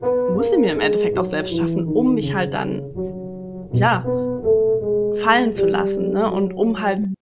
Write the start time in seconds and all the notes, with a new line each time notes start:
0.02 B3
0.37 A#3
0.74 G#3
1.14 F#3
1.50 E3
1.86 D#3
2.21 C#3
2.95 F#3
3.72 B2
4.04 B3
4.43 A3
4.80 G#3
5.56 G3
6.28 F#3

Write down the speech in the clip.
muss sie mir im Endeffekt auch selbst schaffen, um mich halt dann, ja, fallen zu lassen, ne? Und um halt Mhm.